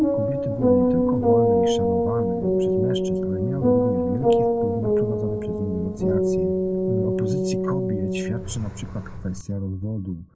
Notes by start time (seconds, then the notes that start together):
0.00 C#4
0.61 B3
1.22 A#3
2.42 F#3
3.61 B3
4.22 A#3
4.82 G#3
6.00 F#3